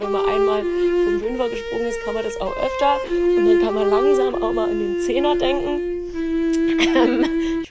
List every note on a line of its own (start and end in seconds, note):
0.02 0.61 G4
0.61 1.22 F4
1.23 2.45 A#4
2.45 3.07 C5
3.08 3.68 F4
3.68 4.29 G4
4.32 6.13 F4
6.13 7.64 E4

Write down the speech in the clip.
wenn man einmal vom Fünfer gesprungen ist, kann man das auch öfter und dann kann man langsam auch mal an den Zehner denken. Ähm, ich